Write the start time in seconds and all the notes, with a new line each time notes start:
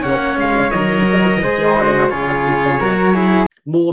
0.00 A#3 C#4 C#5 F#5
0.36 G#3 F5
0.70 F#3 A#4 D#5
1.42 G#3 G#4 C5
1.77 F#4
2.08 C#3 F4 G#4 C#5
2.79 F#3 F#4 A#4
3.13 E4 G#4